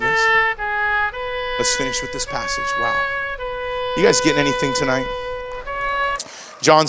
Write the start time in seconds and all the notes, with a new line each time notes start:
0.00 A4
0.58 G#4
1.12 B4
2.26 C#5
3.38 B4
5.64 C#5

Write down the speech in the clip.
this? Let's finish with this passage. Wow. You guys getting anything tonight? John